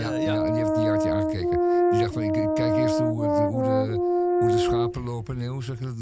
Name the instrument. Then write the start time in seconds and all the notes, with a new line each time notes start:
horn
0.00 D#4
1.38 F4
2.10 D#4
3.16 D4
3.51 C4
3.88 F4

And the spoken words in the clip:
ja, ja. ja. die heeft een jaartje aangekeken. Die dacht van, ik, ik kijk eerst hoe, het, hoe, de, hoe de schapen lopen. Nee, hoe zeg je dat?